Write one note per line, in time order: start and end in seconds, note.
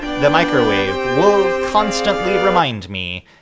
0.00 0.88 B3
0.00 0.85 D4
0.00 0.87 D5
0.00 1.75 G5
0.85 2.18 C4
0.85 1.72 G4
0.85 1.74 C5
1.76 2.60 G#4
1.76 2.60 D5
1.76 2.60 F5
2.21 2.60 B3